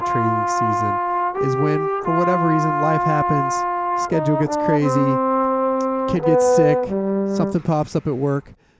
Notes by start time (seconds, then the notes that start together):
0.00 F4
1.34 G4
2.04 F4
4.11 D#4
4.46 D4
4.80 C4
6.18 B3
6.86 G3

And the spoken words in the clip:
training season is when for whatever reason life happens, schedule gets crazy, kid gets sick, something pops up at work,